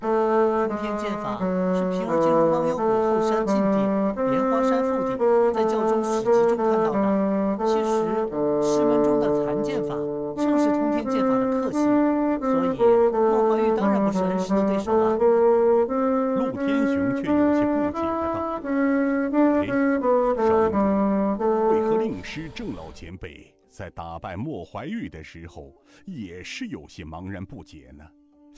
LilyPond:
\new Staff \with { instrumentName = "bassoon" } { \time 4/4 \tempo 4 = 87 a4 gis4 fis4 e4 | a4 g4 c'4. ais8 | a4 ais8 a8 g4 a4 | d2. d'4 |
c'4 d'4 c'8 ais8 a4 | g8 fis8 g8 a8 ais4 c'4 | cis'4 d'4 e'4 cis'4 | d'8 cis'8 b8 a8 g4 a4 | }